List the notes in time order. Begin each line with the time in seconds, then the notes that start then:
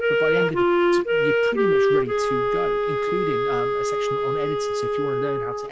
0.00 A#4
0.53 F4
1.04 A#4
1.54 G4
2.06 G#4